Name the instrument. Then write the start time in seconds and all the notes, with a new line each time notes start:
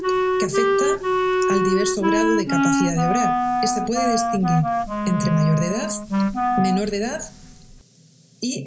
clarinet
0.00 F#4
0.50 G4
1.00 F#4
1.99 E4
2.44 C#4
2.93 B3
3.92 A#3
4.40 B3
4.61 A#3
4.86 G#3
6.07 G3
6.33 B3